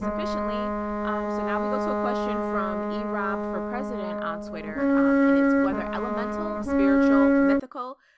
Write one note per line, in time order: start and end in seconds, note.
0.00 4.74 G#3
4.74 5.69 C#4
5.71 6.65 G#3
6.65 7.60 C#4